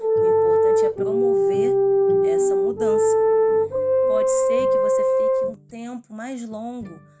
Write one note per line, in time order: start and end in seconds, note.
0.00 0.92 A4
0.96 2.76 G4
2.76 3.68 A4
3.70 5.54 C5